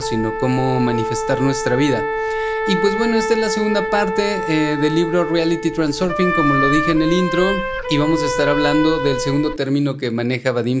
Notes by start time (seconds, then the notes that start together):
0.00 A4
6.08 D5
6.95 C5
7.83 B4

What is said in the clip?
Sino cómo manifestar nuestra vida. Y pues bueno, esta es la segunda parte eh, del libro Reality Transurfing, como lo dije en el intro, y vamos a estar hablando del segundo término que maneja Vadim